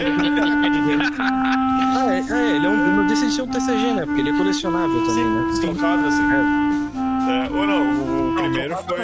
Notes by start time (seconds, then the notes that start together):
0.00 D4
1.15 C4
2.28 D4
3.45 C4
4.02 D4
4.61 E4
5.74 D4
6.91 C4
7.48 D4
8.03 E4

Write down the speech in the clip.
card game. Ah, é, é ele é um. No desse tinha um TCG, né? Porque ele é colecionável também, Sim, né? trocável assim. É, ou não, o, o primeiro Não, trocável foi.